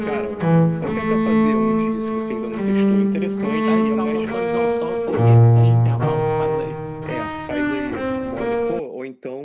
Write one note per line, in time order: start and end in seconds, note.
0.00 0.41 G#3
0.41 0.84 E3
0.87 2.57 A3
2.57 3.43 G3
3.43 4.29 A3
4.29 5.15 A#3
5.16 6.02 A#2
6.02 7.08 D#3
7.08 7.50 D#4
7.50 7.93 D4
7.94 8.37 C4
8.39 8.79 A#3